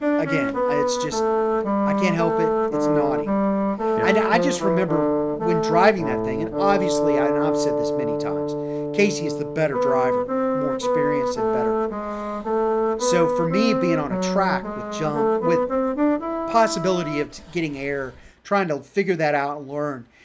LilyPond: \new Staff \with { instrumentName = "bassoon" } { \time 4/4 \tempo 4 = 111 d'8 cis'8 b4 a4 g4 | a4 d4 g4 a4 | f8 e8 d4 a4 a,4 | d1~ |
d2 b4 c'4 | b4 a4 gis4 a4 | b4 c'4 fis4 gis4 | a8 b8 c'8 d'8 e'2 | }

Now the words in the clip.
again it's just i can't help it. It's naughty. Yeah. and I just remember when driving that thing, and obviously, I- and I've said this many times, Casey is the better driver, more experienced and better. So for me, being on a track with jump, with possibility of t- getting air, trying to figure that out and learn,